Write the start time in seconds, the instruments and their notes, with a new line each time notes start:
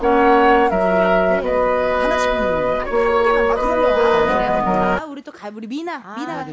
0.00 bassoon A#3, clarinet C#4, oboe C#5, flute F#5
0.70 bassoon F#3, clarinet F#4, oboe A#4, flute E5
1.41 bassoon B3, oboe B4, flute D#5
2.85 bassoon A#3, oboe C#5, flute C#5
3.54 bassoon B3, oboe B4, flute D#5
3.94 bassoon A#3
4.26 bassoon G#3, clarinet B3
4.64 bassoon F#3, oboe A#4